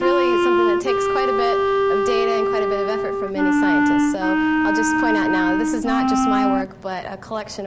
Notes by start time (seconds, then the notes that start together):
0.00 F4
0.83 G4
3.34 D4
4.17 D#4
5.82 C4